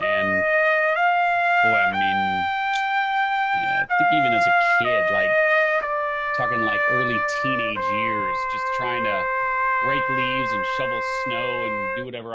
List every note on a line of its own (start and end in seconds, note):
0.00 0.95 D#5
0.95 1.92 F5
1.92 3.86 G5
3.89 4.84 F5
4.84 5.81 D#5
5.81 7.75 D5
7.75 12.08 C5